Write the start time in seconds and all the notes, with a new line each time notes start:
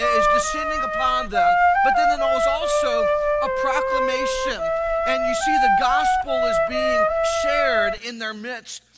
0.00 D5
0.42 D#5
1.33 F5
1.74 G5
1.94 F5
2.16 E5
2.60 D5
3.45 C5
4.57 E5
5.40 G5
5.79 F#5
6.26 E5
6.71 D#5
7.08 E5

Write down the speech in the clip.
is descending upon them. But then there was also a proclamation, and you see the gospel is being shared in their midst.